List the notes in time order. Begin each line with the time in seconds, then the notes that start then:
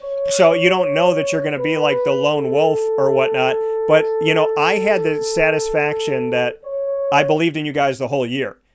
0.00 C#5
1.56 B4
2.30 A4
6.62 C#5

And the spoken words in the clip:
so you don't know that you're going to be like the lone wolf or whatnot." But you know, I had the satisfaction that I believed in you guys the whole year.